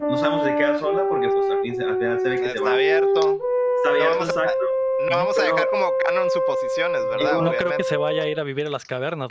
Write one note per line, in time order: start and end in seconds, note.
0.00 0.83 D4
0.83 1.67 G4
1.68 2.53 F#4
2.55 3.39 G4
3.39 4.24 B4
4.25 8.44 C5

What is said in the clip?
No sabemos si se queda sola porque pues al, fin, al final se ve que Está se va. abierto. Está No vamos a- exacto. No vamos a dejar como canon suposiciones, ¿verdad? no creo que se vaya a ir a vivir a las cavernas.